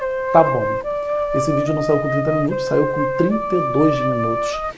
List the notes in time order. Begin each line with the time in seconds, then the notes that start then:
0.00 C5
0.83 D5
1.65 D#5
2.49 C5
3.29 D5
4.51 D#5